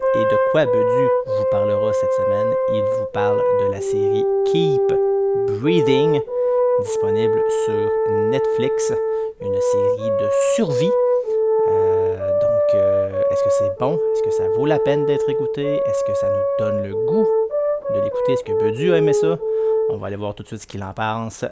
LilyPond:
\new Staff \with { instrumentName = "horn" } { \time 4/4 \tempo 4 = 96 c''4 b'4 c''2~ | c''4 b'4 g'2~ | g'4 a'4 b'4 a'4~ | a'2. b'4 |
cis''4 b'4 a'4. d''8~ | d''4 cis''4 a'2~ | a'4 cis''2 a'4 | d''8 cis''8 b'8 a'8 gis'4 a'4 | }